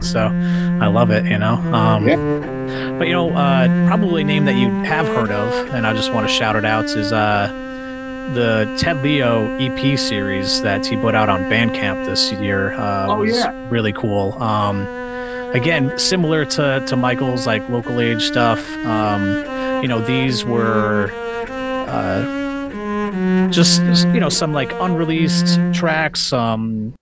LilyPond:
\new Staff \with { instrumentName = "cello" } { \time 4/4 \tempo 4 = 74 f2 e8 d8 c4 | f4 g4 a8 b8 c'4 | d'4 c'2.~ | c'1~ |
c'2 b2 | c'2 d'4 dis'8 d'8 | c'8 ais8 gis4 ais8 c'8 cis'4 | gis8 fis8 f4 ais4 f4 | }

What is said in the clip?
so I love it, you know, um, yeah. But you know, uh, probably a name that you have heard of, and I just want to shout it out is uh, the Ted Leo EP series that he put out on Bandcamp this year uh, oh, was yeah. really cool. Um, again, similar to to Michael's like local age stuff. Um, you know, these were uh, just you know some like unreleased tracks, some